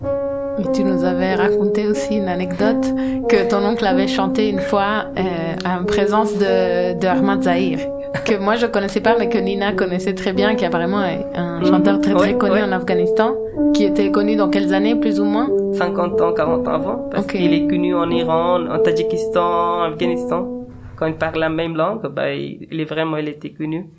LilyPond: \new Staff \with { instrumentName = "tuba" } { \time 4/4 \tempo 4 = 93 cis'4 c'4 gis4 cis'4 | c'4 ais4 c'4 cis'4 | fis4 gis4 ais4 c'4 | cis'2 ais4 fis4 |
b4 cis'4 d'4 b4 | a4 d'2. | g4 a8 b8 cis'4 d'4 | b4 a2 b4 | }